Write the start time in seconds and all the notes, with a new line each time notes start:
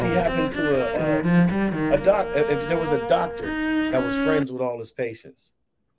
0.00 A#3
0.27 C4
0.54 D4
0.75 A#3
0.99 D#3
1.23 F3
1.50 G3
1.72 D#3
1.96 A#3
3.43 D#4
3.95 C#4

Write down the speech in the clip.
see happen to a a, a doc? If there was a doctor that was friends with all his patients,